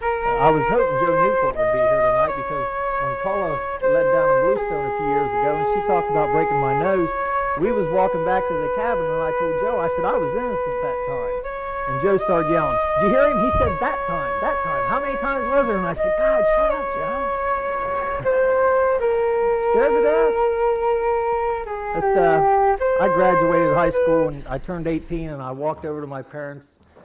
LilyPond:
\new Staff \with { instrumentName = "flute" } { \time 4/4 \tempo 4 = 79 ais'4 c''4 dis''4 cis''4~ | cis''4 c''4 gis'2~ | gis'4 cis''4 b'2~ | b'2. cis''4 |
dis''2 cis''2~ | cis''4 dis''4 cis''2 | c''4 ais'2.~ | ais'8 gis'8 g'4 c''4. b'8 | }